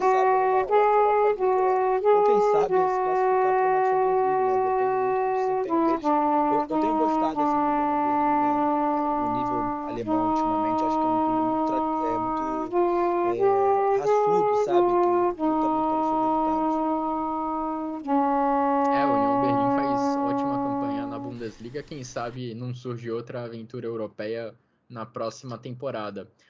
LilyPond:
\new Staff \with { instrumentName = "saxophone" } { \time 4/4 \tempo 4 = 90 fis'4 gis'4 fis'4 gis'4 | fis'1~ | fis'8 e'8 d'4 dis'4 d'4~ | d'2. dis'4~ |
dis'2. f'4 | g'4 gis'4 f'4 dis'4~ | dis'2. cis'4~ | cis'1 | }